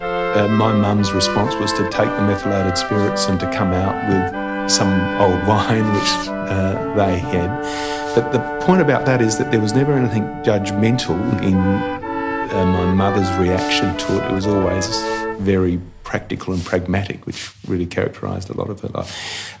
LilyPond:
<<
  \new Staff \with { instrumentName = "flute" } { \time 4/4 \tempo 4 = 125 f''4 e''4 d''4 c''4 | d''4 e''4 d''4 e''4 | fis''4 g''2. | a''4 e''2 fis''4~ |
fis''1~ | fis''1 | g''4 a''2 g''4 | fis''4 e''4 d''4 cis''4 | }
  \new Staff \with { instrumentName = "oboe" } { \time 4/4 c''2 b'4 a'4 | g'1 | a'4 b'2. | d''4 b'4 a'2~ |
a'1~ | a'1 | b'4 a'4 cis''4 d''8 e''8 | a'4 b'4 a'8 gis'8 a'4 | }
  \new Staff \with { instrumentName = "clarinet" } { \time 4/4 a'4 g'4. f'8 e'4 | d'4 c'4 g4 c'4~ | c'4 d'2.~ | d'2 cis'4 d'4~ |
d'1~ | d'2. e'4 | d'4 e'4 a'8 g'8 fis'8 e'8 | d'4. b8 e'2 | }
  \new Staff \with { instrumentName = "bassoon" } { \time 4/4 f4 c'4 g4 a4 | b4 c'4 b4 c'4 | a4 g2. | fis4 g4 a4 d4~ |
d1~ | d2 d'4 cis'4 | b4 cis'4 a4 b8 cis'8 | d'4 gis4 e4 a4 | }
>>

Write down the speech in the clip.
uh, my mum's response was to take the methylated spirits and to come out with some old wine, which uh, they had. But the point about that is that there was never anything judgmental in uh, my mother's reaction to it. It was always very practical and pragmatic, which really characterised a lot of her life.